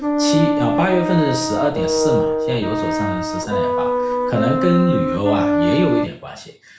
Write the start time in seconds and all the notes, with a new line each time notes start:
0.00 D4
0.85 D#4
1.72 D#3
2.60 D#4
3.49 B3
4.32 C4
5.23 D4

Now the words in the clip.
七啊，八月份是十二点四嘛，现在有所上升十三点八，可能跟旅游啊也有一点关系。